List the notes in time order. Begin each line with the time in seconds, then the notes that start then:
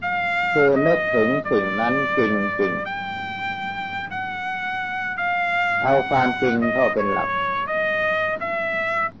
0.01 F5
0.74 D#5
1.44 D5
2.85 G5
4.10 F#5
5.17 F5
5.86 F#5
6.61 D#5
6.97 C#5
7.66 D#5
8.40 E5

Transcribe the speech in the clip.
คือนึกถึงสิ่งนั้นจริงจริงเอาความจริงเข้าเป็นหลัก